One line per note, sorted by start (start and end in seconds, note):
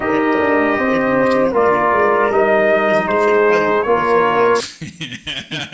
0.00 0.38 D#4
0.00 1.51 G4
0.00 0.78 A#4
0.00 1.50 D#5
0.39 0.77 D4
0.77 1.53 C4
0.77 1.51 C5
1.51 1.92 A#3
1.51 2.30 F4
1.51 3.05 A#4
1.51 2.32 D5
1.92 2.30 G#3
2.30 3.07 G3
2.30 3.86 D#4
2.30 3.07 D#5
3.07 3.84 G#3
3.07 3.85 G#4
3.07 3.82 C5
3.82 4.60 A#3
3.82 4.60 F4
3.82 4.60 A#4
3.82 4.59 C#5